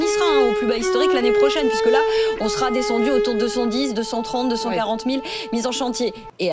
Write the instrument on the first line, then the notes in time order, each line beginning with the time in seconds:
violin
0.00 G#4
0.81 F#4
1.20 G#4
1.58 A4
2.39 G#4
3.94 A4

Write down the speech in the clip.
y sera hein, au plus bas historique l'année prochaine, puisque là, on sera descendu autour de 210, 230, 240 000 mises en chantier. Et